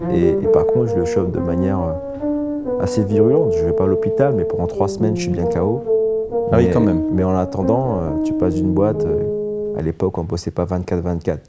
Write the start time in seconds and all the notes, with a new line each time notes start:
0.00 F3
0.20 G3
0.43 A3
0.86 A#3
1.35 C4
1.76 C#4
2.19 D4
2.65 B3
3.09 A3
4.74 G3
4.99 F3
5.41 A#3
5.84 A3
6.31 A#3
6.74 D#4
7.15 C#4
7.61 C4
7.85 C#4
8.05 D#4
8.48 D#3
8.93 G#3